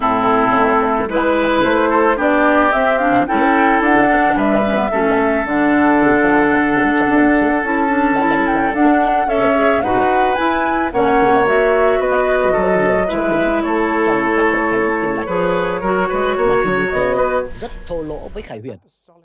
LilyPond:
<<
  \new Staff \with { instrumentName = "flute" } { \time 4/4 \tempo 4 = 110 a'2 b'4 c''4 | d''4 e''8 f''8 g''4 fis''4 | e''2 fis''2~ | fis''2 a''4. g''8 |
fis''4 e''4 fis''4 gis''4 | fis''4 e''4 dis''2 | e''4 cis''2.~ | cis''2. dis''4 | }
  \new Staff \with { instrumentName = "oboe" } { \time 4/4 e'2 b'4. a'8 | g'2 a'2 | b'4 a'2.~ | a'1~ |
a'4 cis''4 b'2 | cis''2 b'4 a'4 | b'4 a'2. | b'4 ais'8 b'8 cis''4. b'8 | }
  \new Staff \with { instrumentName = "clarinet" } { \time 4/4 c'2 e'2 | d'4 c'8 d'8 e'4. d'8~ | d'8 cis'16 b16 cis'4 d'2~ | d'2 e'8 d'8 e'4 |
d'4 a'8 gis'8 fis'4 e'4 | cis'4 fis'2. | e'1 | gis'4 fis'2. | }
  \new Staff \with { instrumentName = "bassoon" } { \time 4/4 a,4 a4 gis4 a4 | b4 c'4 cis'4 d'4 | g4 a4 d2~ | d4 d'4 cis'2 |
d'4 cis'4 dis'4 e'4 | ais2 b4 fis4 | gis4 a2. | f4 fis8 gis8 ais8 fis8 b4 | }
>>